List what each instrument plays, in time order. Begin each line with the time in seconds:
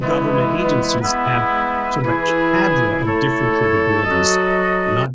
0.00 bassoon E3, clarinet G#3, oboe B3, flute E4
1.00 bassoon G#3, clarinet B3, oboe E4, flute B4
2.02 bassoon E3, clarinet E4, oboe G#4
3.05 bassoon A3, oboe A4, flute C#5
4.03 bassoon F#3, clarinet F#4, flute D#5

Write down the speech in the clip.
government agencies have sort of a cadre of different capabilities, not